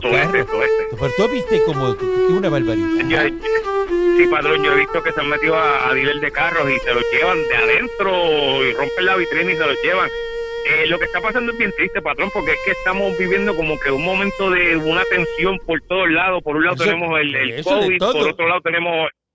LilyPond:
\new Staff \with { instrumentName = "viola" } { \time 4/4 \tempo 4 = 123 fis'8 g'8 a'4 b'4 a'8 g'8 | fis'4 e'2 a'8 g'8 | f'4 g'4 a'2~ | a'4 c''4 ais'4. a'8 |
ais'1~ | ais'1~ | ais'4 c''4. ais'4. | c''2 ais'2 | }